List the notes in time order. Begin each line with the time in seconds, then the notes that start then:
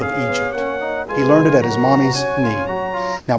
0.00 C#4 G#4 C#5 F5
0.27 B3
0.51 A#3 C#4 F#5
0.79 D#4
1.07 G#3 F4 B4 G#5
1.57 F#3 F#4 A#4 A#5
1.99 B4
2.12 C#4 C#5 G#5
2.43 F4
2.66 F#3 F#4 A#5
2.92 F4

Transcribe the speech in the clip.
of Egypt? He learned it at his mommy's knee. Now,